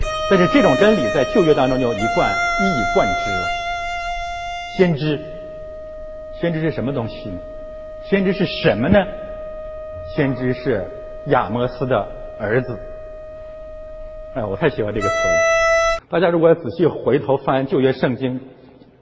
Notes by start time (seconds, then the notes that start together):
0.02 D#5
1.98 F5
4.93 D#5
15.00 E5